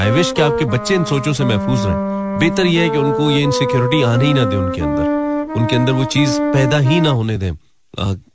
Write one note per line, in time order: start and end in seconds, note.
0.02 0.34 C4
0.34 0.66 A#3
0.66 1.34 G#3
1.38 2.74 G3
2.74 3.41 A3
3.41 4.09 B3
4.11 4.78 C4
4.78 5.46 D4
5.46 6.13 D#4
6.13 6.82 D4
6.83 7.16 D#4